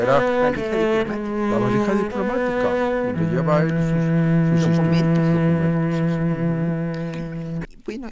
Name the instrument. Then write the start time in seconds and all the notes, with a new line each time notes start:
cello
0.00 B3
0.56 A3
1.05 G#3
2.11 B3
3.14 E3